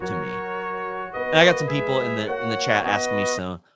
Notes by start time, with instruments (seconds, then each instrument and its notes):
0.00 tuba F#3, trombone F#4, horn A#4, trumpet C#5
1.12 tuba B3, horn B4, trumpet D#5
1.42 tuba A#3
1.67 tuba G#3, trombone G#4, trumpet E5
2.25 tuba A#3, trombone F#4, horn C#5, trumpet F#5
2.84 tuba B3, horn B4, trumpet D#5